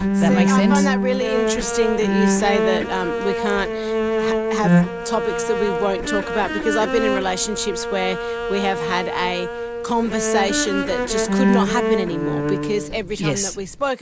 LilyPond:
\new Staff \with { instrumentName = "cello" } { \time 4/4 \tempo 4 = 149 g2. a4 | ais4 g4 a4 ais4~ | ais4 a2~ a8 f8 | ais2. d'8 ais8 |
dis'8 d'8 c'4 ais2~ | ais1~ | ais4 a4 d'8 cis'8 b8 a8 | g4 a4 d2 | }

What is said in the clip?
That See, makes I find that really interesting that you say that um, we can't ha- have topics that we won't talk about because I've been in relationships where we have had a conversation that just could not happen anymore because every time Yes. that we spoke